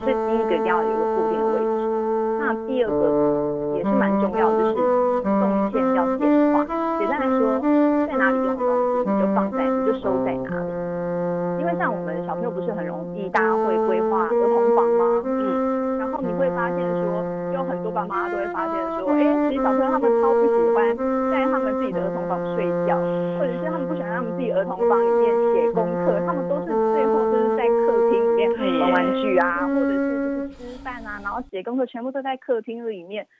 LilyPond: \new Staff \with { instrumentName = "bassoon" } { \time 4/4 \tempo 4 = 63 a2. d4 | g8 a8 b8 g8 c'8 d'8 e'8 c'8 | d'8 c'8 b8 g8 c'8 c8 f4~ | f2 a4 ais4 |
c'4 f2 f'8 e'8 | d'8 c'8 ais4 c'4 f4~ | f2 ais4 f4 | a4 ais4 c'4 cis'4 | }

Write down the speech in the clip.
所以第一个一定要有一个固定的位置嘛。那第二个也是蛮重要，就是动线要简化。简单来说。在哪里用的东西，你就放在，你就收在哪里。因为像我们小朋友不是很容易，大家会规划儿童房吗？嗯，然后你会发现说，就很多爸妈都会发现说，哎，其实小朋友他们超不喜欢。在他们自己的儿童房睡觉，或者是他们不喜欢他们自己儿童房里面写功课，他们都是最后就是在客厅里面玩玩具啊，或者是就是吃饭啊，然后写功课全部都在客厅里面。